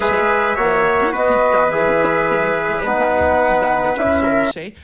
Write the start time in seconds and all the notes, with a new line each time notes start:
0.00 G#3 G#4 B4 E5
0.55 A#3 F#4 C#5
1.11 B3 B4 D#5
1.70 E3 G#4 E5
2.83 B3 D#4 F#5
3.95 C#4 E4 E5
4.23 A#4